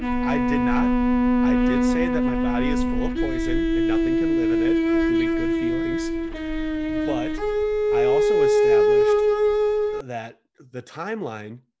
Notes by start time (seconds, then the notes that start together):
0.00 B3
3.15 E4
6.33 D#4
7.37 G#4